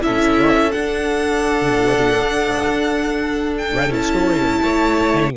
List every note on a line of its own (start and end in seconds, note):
0.00 0.73 C#4
0.00 0.71 E4
0.00 4.62 A4
0.00 0.71 E5
0.71 3.90 D4
0.71 3.89 D4
0.71 3.54 F#5
3.57 3.92 G5
3.89 4.60 C#4
3.89 5.30 E4
3.89 5.30 A5
4.62 5.30 A3
4.62 5.30 C#5